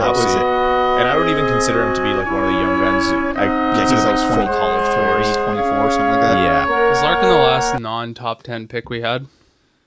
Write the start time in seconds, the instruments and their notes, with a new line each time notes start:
0.00 bassoon B3, clarinet F#4, oboe D#5, flute F#5
1.09 bassoon C4, clarinet G#4, flute G#5
1.68 clarinet F#4
2.24 bassoon C#4, clarinet E4, oboe C#5
3.34 bassoon C4, clarinet D#4, oboe D#5, flute F#5
4.44 bassoon G#3, clarinet G#4, oboe C5
5.54 bassoon C#4, oboe C#5, flute F5
6.67 bassoon A#3, clarinet A#4, flute F#5